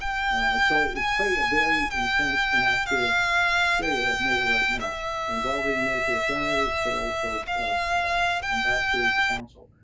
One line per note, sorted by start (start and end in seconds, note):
0.00 0.95 G5
0.95 1.90 G#5
1.90 2.85 G5
2.85 3.81 F5
3.81 4.78 G5
4.79 7.46 E5
7.46 8.41 F5
8.41 9.38 G5